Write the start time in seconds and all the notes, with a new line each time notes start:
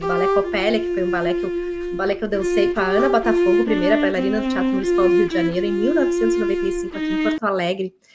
0.01 G4
0.43 F4
2.32 E4
2.40 F4
2.76 G4
3.23 F4
3.66 D4
4.15 C4
4.82 F4
5.31 E4
5.52 F4
6.93 D#4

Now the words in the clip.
do balé Copélia, que foi um balé que eu um balé que eu dancei com a Ana Botafogo, primeira bailarina do Teatro Municipal do Rio de Janeiro, em 1995, aqui em Porto Alegre,